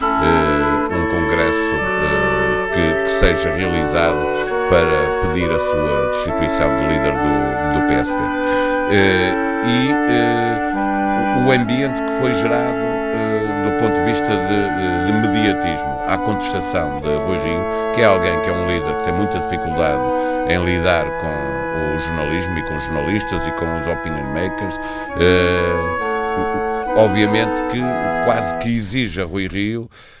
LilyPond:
<<
  \new Staff \with { instrumentName = "flute" } { \time 4/4 \tempo 4 = 67 a'8 b'8 cis''4 d''4 e''4 | fis''2 d''4 e''4 | fis''4 g''2 fis''4 | g''4 e''2 fis''4~ |
fis''2. e''4~ | e''4 fis''2 gis''4~ | gis''1~ | gis''4 fis''2 e''4 | }
  \new Staff \with { instrumentName = "oboe" } { \time 4/4 e'4 a'2.~ | a'8 b'8 cis''4 b'4 a'4~ | a'4 b'4 a'2 | b'4 a'2.~ |
a'2 b'4 cis''4~ | cis''2 b'2~ | b'1 | cis''2 b'8 a'8 gis'4 | }
  \new Staff \with { instrumentName = "clarinet" } { \time 4/4 cis'8 d'8 e'4 fis'4 g'4 | fis'2. e'4 | d'2 e'4 d'4~ | d'4 cis'2 d'4~ |
d'2. e'4~ | e'2 dis'4 e'4~ | e'1~ | e'2 dis'4 b4 | }
  \new Staff \with { instrumentName = "bassoon" } { \time 4/4 a2 fis4 cis4 | d4 ais4 b4 cis'4 | d'4 b4 cis'4 d'4 | g4 a2 d4~ |
d4 d'4 b4 a4~ | a2 b4 e4~ | e2 e'4 dis'4 | cis'8 b8 a4 b4 e4 | }
>>